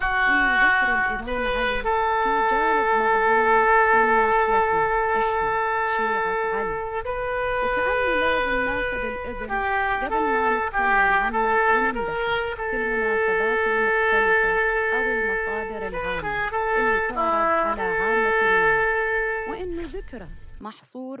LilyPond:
\new Staff \with { instrumentName = "oboe" } { \time 4/4 \tempo 4 = 98 fis'2 b'4 a'4~ | a'1~ | a'2.~ a'8 b'8~ | b'2.~ b'8 g'8~ |
g'8 a'4 g'4 a'4 ais'8~ | ais'8 a'2.~ a'8~ | a'2 b'8 gis'8 a'4 | e'4 a'2. | }